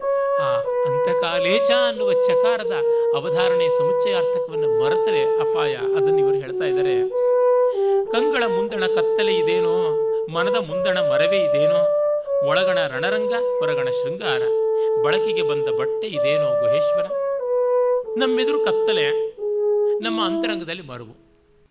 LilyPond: \new Staff \with { instrumentName = "horn" } { \time 4/4 \tempo 4 = 93 cis''4 b'4 cis''4 b'4 | ais'4 b'2 a'4~ | a'4 g'4 fis'4 b'4 | g'8 a'8 ais'8 a'2~ a'8 |
b'8 cis''8 d''2 cis''4 | b'2 a'2~ | a'4 d''4. cis''8 b'4 | a'2 gis'4 e'4 | }